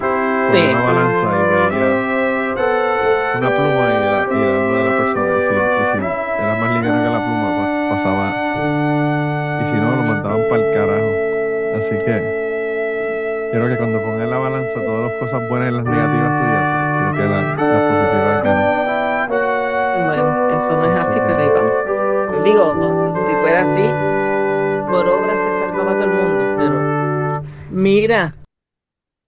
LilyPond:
<<
  \new Staff \with { instrumentName = "trumpet" } { \time 4/4 \tempo 4 = 70 c''4. d''8 e''4 fis''4 | g''4 e''4 d''4 e''4 | fis''1 | e''1~ |
e''2~ e''8 d''4. | e''8 fis''4 g''4 fis''4 d''8~ | d''2. c''8 b'8~ | b'4 c''4 b'4 a'4 | }
  \new Staff \with { instrumentName = "horn" } { \time 4/4 g'4 a'8 b'8 c''2 | d''4 c''4 b'4 a'4~ | a'1~ | a'1~ |
a'1~ | a'8 d''2 cis''4 b'8~ | b'8 c''4 b'8 a'8 g'8 a'8 fis'8 | g'4 a'4 g'4. fis'8 | }
  \new Staff \with { instrumentName = "trombone" } { \time 4/4 e'4 f'4 g'4 a'4 | g'2~ g'8 fis'8 e'4 | d'1 | cis'1~ |
cis'2~ cis'8 fis'4. | g'8 a'4 d'8 e'8 fis'4.~ | fis'4. g'8 d'2~ | d'1 | }
  \new Staff \with { instrumentName = "tuba" } { \time 4/4 c'4 f4 c'4 b8 a8 | b4 c'4 b4 cis'4 | d'2 d2 | a1~ |
a2~ a8 d4.~ | d8 d'8 cis'8 b4 ais4 b8~ | b4 a8 g8 fis8 e8 fis8 d8 | g4 fis4 g4 d4 | }
>>